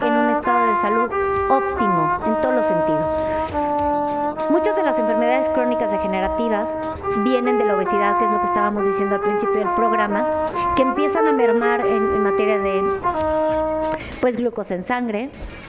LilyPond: \new Staff \with { instrumentName = "trombone" } { \time 4/4 \tempo 4 = 137 d'4 f'4. g'4. | f'4 dis'2. | d'2 dis'2~ | dis'1 |
g'4 gis'4 f'2 | g'4 gis'8 g'8 f'4 dis'4 | f'4 g'8 a'8 ais'8 gis'8 g'4~ | g'4.~ g'16 f'16 dis'2 | }